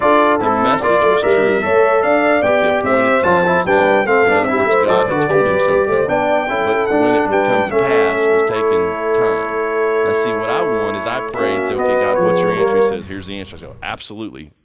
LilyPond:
<<
  \new Staff \with { instrumentName = "trumpet" } { \time 4/4 \tempo 4 = 148 d''4 a'4 d''4 e''4~ | e''4 f''4 g''4 e''4 | a''4 g''4 f''4 e''4 | d''2. g''4~ |
g''4 fis''4 g''4 e''4~ | e''4 cis''2.~ | cis''1 | e''4 dis''4 cis''2 | }
  \new Staff \with { instrumentName = "horn" } { \time 4/4 a'2 d''2 | cis''4 d''2 c''4~ | c''4 b'4 a'4 g'8 c''8~ | c''8 b'16 a'16 b'4. c''8 d''4 |
a'2 b'4 a'4~ | a'1~ | a'1 | fis'2 gis'4 ais'4 | }
  \new Staff \with { instrumentName = "trombone" } { \time 4/4 f'4 e'4 f'4 ais'4 | a'2 g'2 | f'8 e'8 d'4 c'8 d'8 e'4 | a'8 fis'8 g'2 d'4 |
e'4 d'2 cis'4~ | cis'4 e'2.~ | e'1 | cis'4 b2 ais4 | }
  \new Staff \with { instrumentName = "tuba" } { \time 4/4 d'4 c'4 ais8 a8 g4 | a4 d'4 b4 c'4 | f4 g4 a8 b8 c'8 a8 | fis8 d8 g8 fis8 g8 a8 b4 |
cis'4 d'4 g4 a4~ | a1~ | a1 | ais4 b4 f4 g4 | }
>>